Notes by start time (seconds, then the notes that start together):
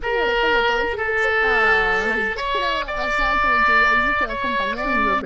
0.02 A#4
0.97 A4
2.36 C#5
2.87 D5
4.28 C#5
4.76 D5